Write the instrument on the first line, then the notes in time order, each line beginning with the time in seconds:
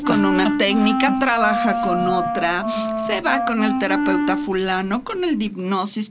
clarinet
0.00 D4
0.64 C4
1.27 A#3
2.57 A3
3.22 A#3
3.54 C4
3.84 D4